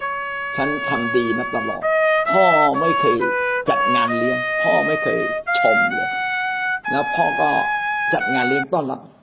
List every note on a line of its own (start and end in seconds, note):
0.00 1.81 C#5
1.81 2.25 D#5
2.25 2.70 E5
2.73 3.19 C#5
3.19 3.65 B4
3.66 4.07 C#5
4.07 5.44 D#5
5.45 5.89 F5
5.89 6.80 F#5
6.83 8.19 G#5
8.19 8.64 F#5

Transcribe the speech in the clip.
ฉันทำดีมาตลอดพ่อไม่เคยจัดงานเลี้ยง พ่อไม่เคยชมเลยแล้วพ่อก็จัดงานเลี้ยงต้อนรับ